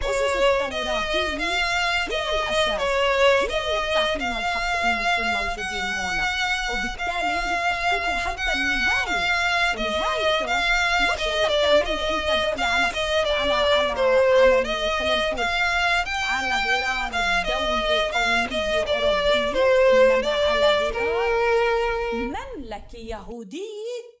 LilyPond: \new Staff \with { instrumentName = "violin" } { \time 4/4 \tempo 4 = 86 cis''4 dis''4 f''4 dis''4 | cis''4 dis''4 f''2 | fis''2 f''2 | fis''4 f''4 dis''4 f''4 |
dis''8 d''8 dis''4 f''8 dis''8 d''4 | c''4 dis''4 f''4 g''4~ | g''8 f''8 dis''4 f''8 dis''8 d''4 | c''4 d''4 ais'2 | }